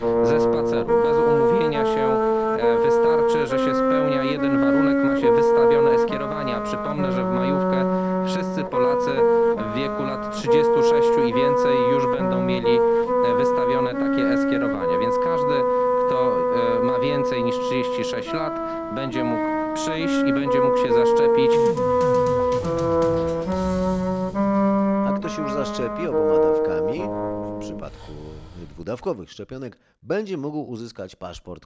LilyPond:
\new Staff \with { instrumentName = "bassoon" } { \time 4/4 \tempo 4 = 69 ais,4 ais4 a4 ais4 | c'4 cis'4 ais4 gis4 | fis2 b8 ais8 gis4 | ais4 b4 fis8 ais8 b4 |
cis'4 b2.~ | b4 e'4 dis'4 cis'8 b8 | ais4 b4 e4 fis4 | g4 gis4 dis4 gis,4 | }